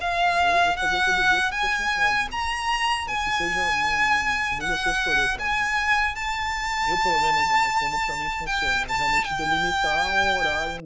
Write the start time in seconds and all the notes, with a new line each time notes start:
0.00 F5
0.76 F#5
1.51 G#5
2.31 A#5
3.07 G#5
4.60 F#5
5.38 G#5
6.15 A5
8.46 G5
8.88 A5
9.24 G5